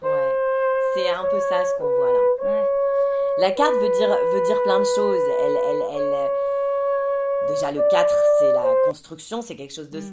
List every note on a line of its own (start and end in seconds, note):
0.02 1.19 C5
1.19 1.78 C#5
1.80 2.38 B4
2.38 3.56 C#5
3.56 5.93 B4
5.93 7.71 C#5
7.76 8.62 D5
8.62 8.91 C5